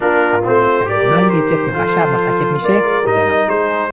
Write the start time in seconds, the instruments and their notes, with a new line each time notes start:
0.00 tuba A#3, trombone D4, horn F4, trumpet A#4
0.43 tuba A3, trombone C4, trumpet C5
0.84 tuba G3, trombone G4, horn A#4, trumpet D5
1.10 tuba F3
1.29 tuba D#3, trumpet C5
1.73 tuba F3, trombone F4, horn A4
2.62 tuba A#3, horn A#4, trumpet D5
2.83 tuba G#3
3.02 tuba G3, trombone D#4, trumpet D#5
3.48 tuba G#3, horn G#4, trumpet C5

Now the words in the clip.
و بزرگترین گناهی که جسم بشر مرتکب میشه زناست.